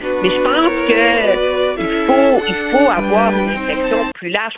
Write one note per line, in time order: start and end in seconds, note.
0.00 1.77 B3
0.00 0.59 D4
0.00 0.59 F#4
0.00 0.60 B4
0.59 1.18 E4
0.59 1.18 A#4
0.59 1.19 C#5
1.19 1.76 F#4
1.19 1.76 B4
1.19 1.76 D5
1.76 2.33 C#4
1.76 2.35 E4
1.76 2.93 A4
1.76 2.35 E5
2.33 2.92 D4
2.33 3.53 D4
2.33 2.94 F#5
2.94 3.54 G3
2.94 3.53 B4
2.94 3.82 G5
3.53 4.12 C4
3.53 4.12 D#4
3.53 4.12 C5
3.83 4.12 A5